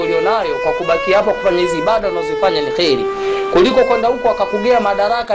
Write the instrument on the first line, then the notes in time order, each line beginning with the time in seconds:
violin
0.00 A4
0.42 B4
0.81 C#5
1.20 B4
2.01 A4
2.83 G4
3.63 C5
4.03 B4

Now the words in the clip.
ulionayo kwa kubakia hapo kufanya hizi ibada unazofanya ni kheri. Kuliko kwenda huko akakugea madaraka